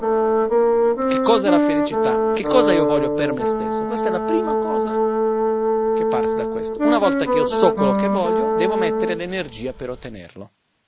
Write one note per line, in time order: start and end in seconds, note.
0.00 0.48 A3
0.48 0.95 A#3
0.95 1.44 C4
1.44 1.90 D4
1.90 2.39 A3
2.42 3.37 D3
3.37 6.76 A3
6.78 7.00 D4
7.00 7.24 C#4
7.24 7.49 B3
7.49 7.73 A3
7.76 8.22 G3
8.22 9.18 A3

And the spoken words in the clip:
Che cosa è la felicità? Che cosa io voglio per me stesso? Questa è la prima cosa che parte da questo. Una volta che io so quello che voglio, devo mettere l'energia per ottenerlo.